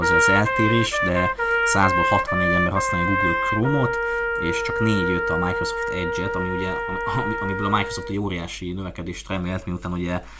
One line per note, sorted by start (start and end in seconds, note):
0.01 0.44 A#4
0.44 0.90 C5
0.91 1.14 D5
1.14 1.37 C5
1.38 1.81 A#4
1.81 2.26 C5
2.26 2.72 D5
2.75 3.63 C5
3.63 8.18 A#4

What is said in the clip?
azért az eltérés, de 100-ból 64 ember használja Google Chrome-ot, és csak négy jött a Microsoft Edge-et, ami ugye, ami, amiből a Microsoft egy óriási növekedést remélt, miután ugye